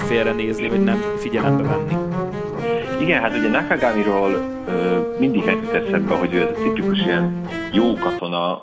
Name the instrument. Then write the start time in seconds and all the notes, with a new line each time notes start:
double bass
0.00 G#3
0.69 G3
0.92 G#3
1.42 C#3
1.66 D#3
1.89 F3
2.12 F#3
2.31 G#3
2.59 A#3
2.83 C4
3.28 D4
3.77 D#4
4.22 C4
4.66 A#3
5.41 A3
5.63 A#3
5.84 G3
6.10 C4
6.31 A#3
6.56 A3
6.80 G3
6.99 F3
7.50 E4
7.72 C4
7.96 F4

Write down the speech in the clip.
félrenézni, vagy nem figyelembe venni. Igen, hát ugye Nakagamiról mindig jut eszembe, hogy ő ez a tipikus ilyen jó katona,